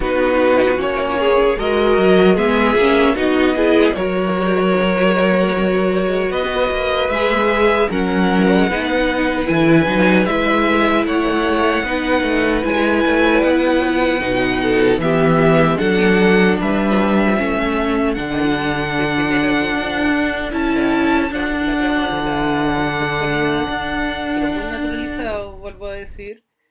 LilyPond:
<<
  \new Staff \with { instrumentName = "violin" } { \time 4/4 \tempo 4 = 76 b'4 cis''4 dis''4 e''4 | dis''4 cis''2. | dis''4 e''4 fis''2 | gis''4 e''4 fis''2 |
gis''4 fis''2 e''4 | fis''4 e''2 fis''4~ | fis''2 a''4 fis''4~ | fis''1 | }
  \new Staff \with { instrumentName = "violin" } { \time 4/4 fis'4. gis'8 ais'4 gis'4 | fis'8 gis'8 ais'2. | b'2 ais'4 b'4~ | b'2 cis''4 b'4~ |
b'2~ b'8 a'8 g'4 | a'4 b'4 a'2~ | a'1~ | a'1 | }
  \new Staff \with { instrumentName = "viola" } { \time 4/4 dis'4 cis'4 fis'4 b8 cis'8 | dis'8 e'8 fis'2.~ | fis'4 gis'4 cis'4 dis'4 | e'8 dis'8 e'2 dis'4 |
e'2 dis'4 b4 | d'2 cis'4 d'4~ | d'2 e'4 d'4~ | d'1 | }
  \new Staff \with { instrumentName = "cello" } { \time 4/4 b4 ais4 gis8 fis8 gis8 ais8 | b4 fis2. | b8 ais8 gis4 fis4 b4 | e8 fis8 gis4 a4 b8 a8 |
gis8 a8 b4 b,4 e4 | fis4 g4 a4 d4~ | d4 d'4 cis'4 d'4 | d2 d'2 | }
>>